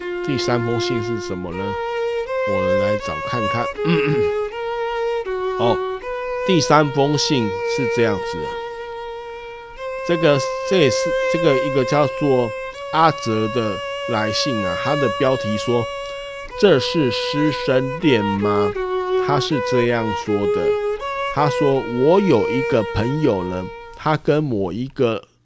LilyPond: \new Staff \with { instrumentName = "violin" } { \time 4/4 \tempo 4 = 80 f'2 ais'4 c''4 | cis''4 gis'4 ais'4 fis'4 | b'4 ais'2.~ | ais'4 c''2.~ |
c''4 cis''2.~ | cis''2 b'2 | ais'8 gis'8 fis'4 b'8 ais'8 gis'4 | cis''8 b'8 ais'2. | }